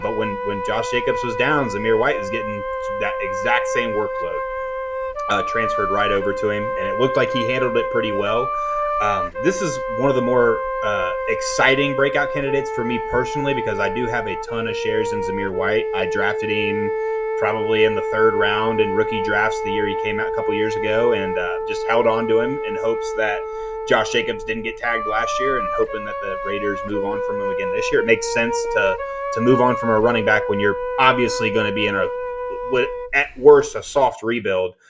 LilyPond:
\new Staff \with { instrumentName = "flute" } { \time 4/4 \tempo 4 = 58 b'2 c''2~ | c''4 d''4 c''2 | d''4 c''2. | a'2 ais'4 a'4~ |
a'1~ | a'1 | d''4 cis''4 b'4 ais'4 | cis''4 b'2. | }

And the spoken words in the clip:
But when when Josh Jacobs was down, Zamir White is getting that exact same workload uh, transferred right over to him, and it looked like he handled it pretty well. Um, this is one of the more uh, exciting breakout candidates for me personally because I do have a ton of shares in Zamir White. I drafted him probably in the third round in rookie drafts the year he came out a couple years ago, and uh, just held on to him in hopes that Josh Jacobs didn't get tagged last year, and hoping that the Raiders move on from him again this year. It makes sense to to move on from a running back when you're obviously going to be in a what at worst a soft rebuild